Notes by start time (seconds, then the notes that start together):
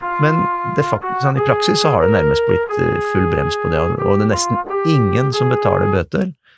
0.01 F4
1.01 F#4
1.36 G#4
2.00 A#4
2.68 G#4
3.98 G4
4.31 F4
4.69 G4
5.32 G#4